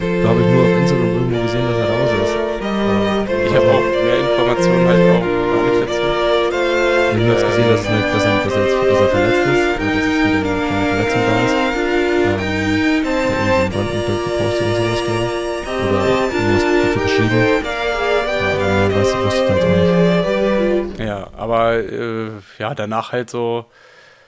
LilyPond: <<
  \new Staff \with { instrumentName = "violin" } { \time 4/4 \tempo 4 = 92 c''2 d''2 | dis''4 c''4 d''4 c''4 | ais'4 d''4 f''4 d''4 | g''4 dis''4 f''4 g''4 |
f''2. g''4 | a''4 ais''2.~ | ais''8 a''4. g''4 f''4 | g''8 f''8 dis''4 d''2 | }
  \new Staff \with { instrumentName = "violin" } { \time 4/4 a'2 ais'2~ | ais'4 c''4. ais'4 a'8 | f'4 ais'4 c''4 ais'4 | d''4 c''4. ais'4.~ |
ais'1 | c''4 d''2. | dis''4 ais'4. c''8 d''4~ | d''4 c''2 b'4 | }
  \new Staff \with { instrumentName = "viola" } { \time 4/4 f'1 | g'4 f'2. | d'4 f'2. | d'4 g'4 f'4 dis'4 |
d'4 dis'4 f'4 dis'4~ | dis'4 f'2. | g'4 f'4 g'8 a'8 ais'8 gis'8 | g'2 gis'4 g'8 f'8 | }
  \new Staff \with { instrumentName = "cello" } { \time 4/4 f2 ais4 a4 | g4 a4 ais4 f4 | ais,4 ais4 a4 ais4 | b4 c'4 d'4 dis'4 |
ais4 c'4 d'4 dis'4 | c'4 ais2. | c'4 d'4 dis'4 ais4 | b4 c'4 f4 g4 | }
>>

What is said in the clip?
da hab ich nur auf Instagram irgendwo gesehen, dass er raus ist. Äh, Ich habe auch mehr Informationen halt auch gar nicht dazu. Ich habe nur jetzt gesehen, dass, Ähm, eine, dass, er, dass, er jetzt, dass er verletzt ist, also dass es wieder eine kleine Verletzung da ist. Ähm, er hat irgendwie so ein Röntgenbild gepostet und sowas, glaube ich. Oder irgendwas dazu geschrieben. Aber mehr weiß, wusste ich da jetzt auch nicht. Ja, aber äh, ja, danach halt so